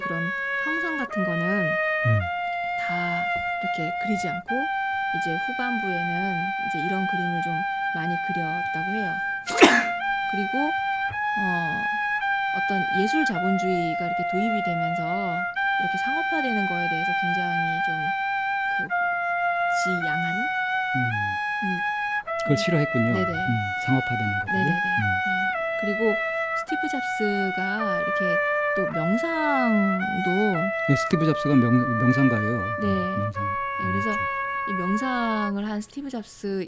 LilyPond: \new Staff \with { instrumentName = "trumpet" } { \time 4/4 \tempo 4 = 54 cis''4 dis''4 f''2 | g''1~ | g''8 f''8 g''4 gis''4 g''4 | f''2 g''2~ |
g''4 f''4 fis''4 gis''4 | e''4 fis''4 gis''8 fis''8 e''4 | fis''4 d''4 e''4 fis''8 e''8 | d''2 cis''2 | }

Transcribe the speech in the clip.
그런 형상 같은 거는 음, 다 이렇게 그리지 않고 이제 후반부에는 이제 이런 그림을 좀 많이 그렸다고 해요. 그리고 어 어떤 예술 자본주의가 이렇게 도입이 되면서 이렇게 상업화되는 거에 대해서 굉장히 좀그 지양하는 음. 음, 그걸 싫어했군요. 네네. 음, 상업화되는 거를. 네네네. 음, 예. 그리고 스티브 잡스가 이렇게 또 명상도 예, 스티브 잡스가 명, 명상가예요. 네. 음, 명상. 예, 많이 그래서 했죠. 이 명상을 한 스티브 잡스